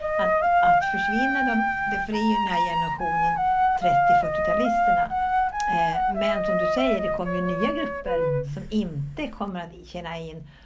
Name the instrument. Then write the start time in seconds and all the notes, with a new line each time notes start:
flute
0.00 D#5
0.41 F5
0.80 G5
2.12 A#5
2.98 G#5
3.36 F#5
3.80 F5
4.22 D#5
4.64 F5
5.08 F#5
5.51 G#5
5.92 F#5
6.14 E5
6.34 D#5
6.77 E5
6.97 D#5
7.24 C#5
8.04 B4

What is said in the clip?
att, att försvinna. De, det är ju den här generationen 30-40-talisterna. Eh, men som du säger, det kommer ju nya grupper Mm. som inte kommer att känna in.